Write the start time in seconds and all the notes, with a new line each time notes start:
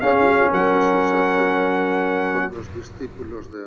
0.00 C#4 G#4 F5
0.51 F#3 A#4 F#5